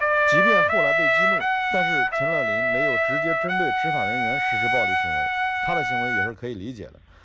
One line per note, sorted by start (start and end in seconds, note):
0.00 0.69 D5
0.69 1.39 E5
1.40 2.10 F#5
2.11 3.48 E5
3.48 6.30 F#5